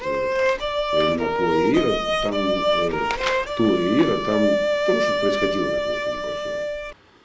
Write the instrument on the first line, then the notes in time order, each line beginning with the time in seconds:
violin
0.00 C5
0.59 D5
1.17 A#4
1.74 D#5
2.32 D5
2.91 A#4
3.17 C5
3.46 D5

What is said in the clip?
э, времена По и Ира, там э, Тула и Ира, там тоже что-то происходило какое-то небольшое.